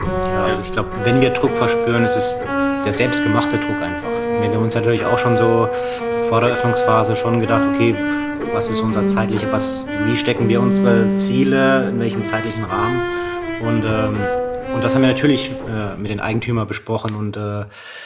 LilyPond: \new Staff \with { instrumentName = "double bass" } { \time 4/4 \tempo 4 = 123 fis2 b4 ais4 | b4 cis'4 d'2~ | d'16 ais2 b4.~ b16~ | b16 ais4 b2 cis'8.~ |
cis'16 d'4 ais8 a8 g4 c'8.~ | c'16 d'4 g2~ g8.~ | g4 e'4 f'4. e'8 | d'8 c'8 b4 c'2 | }